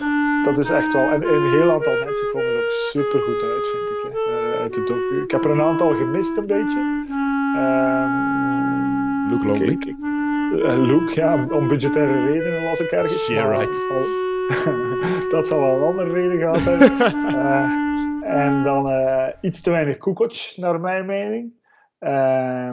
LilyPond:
\new Staff \with { instrumentName = "clarinet" } { \time 4/4 \tempo 4 = 102 d'4 dis'4 f'4 ais'8 gis'8 | ais'4 gis'2 a'4 | fis'4 e'2 d'4 | cis'1~ |
cis'4 d'4 e'4 d'8 e'8 | d'4 b'4 a'4 fis'4~ | fis'1 | cis'4 d'2 cis'4 | }